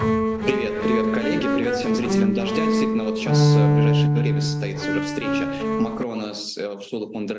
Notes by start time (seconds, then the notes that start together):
0.00 A3
0.40 G#3
0.81 A3
1.21 D4
1.42 C#4
1.64 B3
1.83 A3
2.06 G3
2.46 A3
3.26 D3
4.81 D4
5.20 C#4
5.60 A3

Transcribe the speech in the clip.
Привет, привет, коллеги, привет всем зрителям «Дождя». Действительно, вот сейчас э, в ближайшее время состоится уже встреча Макрона с Урсулой фон дер